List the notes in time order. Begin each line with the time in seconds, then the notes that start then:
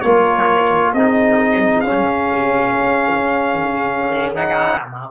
0.00 A#3 F4 A#4 C#5
0.93 C4 D#4 G#4 D#5
1.80 C#4 F5
4.34 D#4 F#5